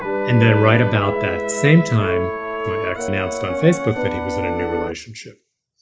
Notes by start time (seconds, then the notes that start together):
0.00 G3 D4 B4
1.00 G#3 E4 E5
1.98 A3 A4 C#5
2.95 A#3 C#5 F#5
3.45 C#4
3.92 B3 D4 B4
4.44 A4